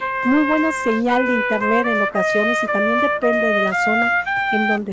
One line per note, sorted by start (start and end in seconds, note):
0.00 1.05 C5
1.07 1.60 B4
1.60 1.83 C5
1.83 2.10 D5
2.14 2.66 D#5
2.66 3.20 D5
3.21 3.71 D#5
3.71 4.24 F5
4.25 4.78 G5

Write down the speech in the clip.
muy buena señal de internet en ocasiones y también depende de la zona en donde